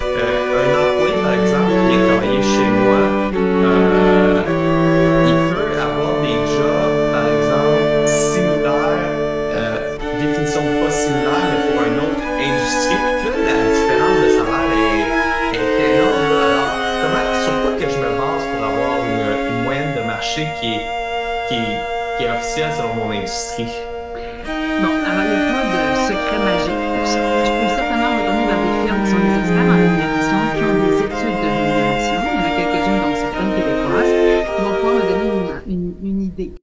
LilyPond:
<<
  \new Staff \with { instrumentName = "violin" } { \time 4/4 \tempo 4 = 54 d''4. cis''8 b'4 a'4 | cis''4 d''2.~ | d''4 fis''2 gis''4 | a''4 gis''4 fis''2 |
f''1~ | f''2 g''2 | f''2 g''2 | f''2 dis''2 | }
  \new Staff \with { instrumentName = "violin" } { \time 4/4 b'4 a'4 g'4 fis'4 | g'4 fis'2.~ | fis'4 a'2 b'4 | a'4 cis''8 ais'8 c''8 cis''8 dis''4 |
cis''2 d''2~ | d''2 dis''4. d''8 | c''4 ais'4. gis'8 ais'8 g'8 | c''4 ais'4. a'8 ais'4 | }
  \new Staff \with { instrumentName = "viola" } { \time 4/4 fis'4. e'8 d'4 cis'8 d'8 | e'4 a2.~ | a4 d'2. | e'8 fis'8 e'4 a'4 gis'4~ |
gis'2 ais'2~ | ais'2. dis'4~ | dis'4 d'4 dis'2~ | dis'4 d'4 dis'8 f'8 g'4 | }
  \new Staff \with { instrumentName = "cello" } { \time 4/4 b4 fis4 g4 fis4 | e4 d2.~ | d4 d'4 cis'4 b4 | cis'8 dis'8 e'4 dis'8 cis'8 c'4 |
cis'2 ais2~ | ais2 dis'8 d'8 c'8 ais8 | gis4 ais8 gis8 g8 f8 dis4 | gis4 ais4 c'4 ais4 | }
>>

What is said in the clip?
euh, un employé, par exemple, qui vient travailler chez moi, euh, il peut avoir des jobs, par exemple, similaires, euh, définition de pas similaire, mais pour une autre industrie. Puis là, la différence de salaire est, énorme. Alors, comment, sur quoi que je me base pour avoir une, moyenne de marché qui qui est, qui est officielle selon mon industrie? Bon, alors il n'y a pas de secret magique pour ça. Je peux certainement retourner vers des firmes qui sont des experts en rémunération, qui ont des études de rémunération. Il y en a quelques-unes, donc certaines québécoises, qui vont pouvoir me donner une, idée.